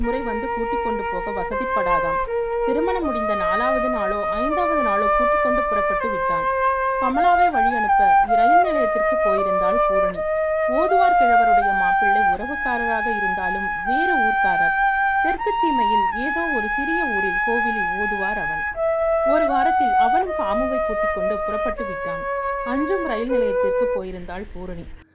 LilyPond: \new Staff \with { instrumentName = "flute" } { \time 4/4 \tempo 4 = 80 ais'2 c''4 ais'4 | dis''2 d''2 | c''4. f''8 g''16 gis''16 g''8 f''8 dis''8~ | dis''8 d''4 dis''4 f''4 g''8~ |
g''8 gis''2 g''4.~ | g''8 ais''4 gis''2~ gis''8~ | gis''4 e''4 fis''4 dis''4~ | dis''4 cis''2 b'4 | }